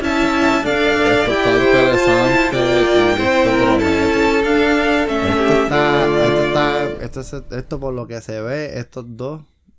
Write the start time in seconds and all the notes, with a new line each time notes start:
0.00 C#4 E4 E5 A5
0.62 D4 A4 D5 F5
1.27 E4 G4 G5
1.58 C5
1.89 F4 A5
2.20 E4
2.51 A#3 F4 D5 G5
3.16 C4 E4 C5
3.49 A#4
3.78 C#4 A4 A5
4.44 D4 F5
5.07 A3 C#4 E5
5.37 G4
5.67 D3 A3 F4 D5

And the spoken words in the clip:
Esto está bien interesante. Esto está interesante y esto promete. Esto está, esto está, esto, esto por lo que se ve, estos dos,